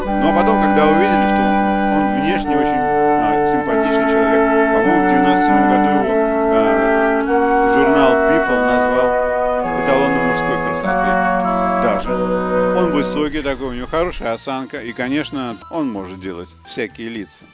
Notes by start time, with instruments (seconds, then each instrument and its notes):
0.00 bassoon G3, clarinet D4, oboe B4, flute G5
2.42 bassoon D3, oboe A4, flute F#5
3.65 bassoon A3, clarinet C#4, flute E5
4.82 bassoon F#3, clarinet D4, flute F#5
5.46 bassoon G3
6.02 bassoon A3, clarinet C#4, flute E5
6.63 oboe G4
7.25 bassoon A#3, oboe F#4, flute F#5
7.84 flute E5
8.44 bassoon B3, clarinet B3, flute D#5
9.62 bassoon E3, oboe G#4, flute C#5
10.82 bassoon F#3, clarinet A#3, oboe F#4
11.43 oboe E4
12.03 bassoon B2, clarinet F#3, oboe D#4, flute B4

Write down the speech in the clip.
Ну а потом, когда увидели, что он, внешне очень а, симпатичный человек, по-моему, в 97 году его а, журнал People назвал эталоном мужской красоты. Даже. Он высокий такой, у него хорошая осанка, и, конечно, он может делать всякие лица.